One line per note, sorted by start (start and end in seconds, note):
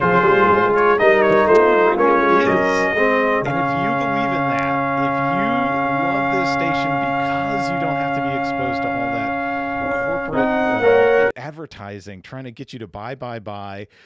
0.00 0.22 F3
0.00 0.98 F4
0.00 0.99 G#4
0.00 0.74 C5
0.22 0.46 G3
0.50 1.00 G#3
0.74 0.98 C#5
0.98 1.45 G3
0.98 1.96 D#4
0.98 1.49 A#4
0.98 1.22 D#5
1.22 1.46 C#5
1.45 1.94 A3
1.45 2.47 F4
1.45 1.96 C5
1.96 2.20 A#3
1.96 2.95 C#4
1.96 2.45 C#5
2.20 2.44 G#3
2.45 2.93 F#3
2.45 2.94 A#4
2.45 3.44 D#5
2.93 3.41 G#3
2.93 3.45 C4
2.93 10.81 G#4
3.41 9.80 C#3
3.41 10.33 C#4
3.41 10.33 F5
9.82 10.32 C#4
10.32 10.79 C4
10.32 10.82 D#4
10.32 11.31 F#5
10.79 11.28 A#3
10.79 11.31 A#4
10.79 11.31 C#5